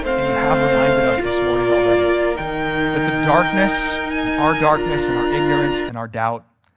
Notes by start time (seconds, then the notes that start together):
0.00 A3 C4 C5 F5
1.18 A#3 F4 A#4
1.24 D5
2.35 D#3 D#4 G5
3.53 D#4
4.11 G#5
4.73 D4 F4 A#5